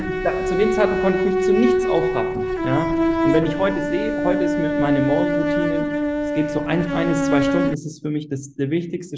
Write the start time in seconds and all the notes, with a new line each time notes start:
0.00 F#4
2.56 E4
3.44 D4
6.87 C#4